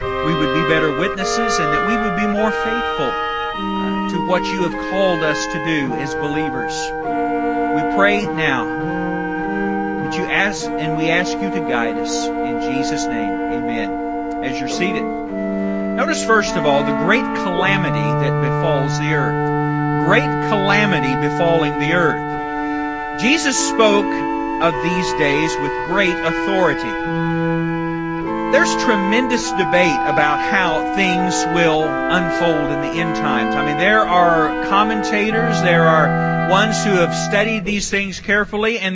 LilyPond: <<
  \new Staff \with { instrumentName = "flute" } { \time 4/4 \tempo 4 = 51 dis''4 f''4 g''8 gis''8 ais''4 | gis''4 g''4 f''4 g''4~ | g''4 f''2.~ | f''4 e''4. d''4. |
fis''1 | a''2 gis''2 | a''4 g''4 fis''4 e''4 | fis''2 e''2 | }
  \new Staff \with { instrumentName = "oboe" } { \time 4/4 c''4 d''4 dis''4. ais'8 | c''4 ais'2.~ | ais'1~ | ais'2 a'2~ |
a'1~ | a'4 b'2. | c''4 b'4. a'8 g'4 | c''4 b'8 a'8 g'2 | }
  \new Staff \with { instrumentName = "clarinet" } { \time 4/4 g'4 gis'4 ais'4 dis'4~ | dis'2 d'4 dis'4~ | dis'4 d'2.~ | d'2 cis'4 d'4~ |
d'1 | e'4 fis'4 e'2~ | e'2 dis'4 e'4~ | e'4 dis'4 b2 | }
  \new Staff \with { instrumentName = "double bass" } { \time 4/4 c'4 ais8 gis8 dis'4 g4 | gis4 dis4 ais4 dis8 f8 | g8 dis8 ais2.~ | ais8 a8 g4 a4 d4~ |
d2. d'4 | cis'4 dis'4 e'4 e4 | a4 b2 c'8 b8 | a4 b4 e2 | }
>>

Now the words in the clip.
we would be better witnesses and that we would be more faithful uh, to what you have called us to do as believers. We pray now that you ask, and we ask you to guide us in Jesus' name. Amen. As you're seated. Notice first of all the great calamity that befalls the earth. Great calamity befalling the earth. Jesus spoke of these days with great authority. There's tremendous debate about how things will unfold in the end times. I mean, there are commentators, there are ones who have studied these things carefully, and